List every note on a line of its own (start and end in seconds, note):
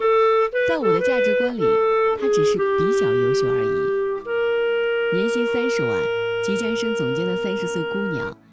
0.00 0.51 A4
0.52 0.78 B4
0.81 1.00 A4
1.00 1.51 B4
1.58 2.18 A4
2.18 2.56 G#4
2.56 4.23 G4
4.25 8.32 A#4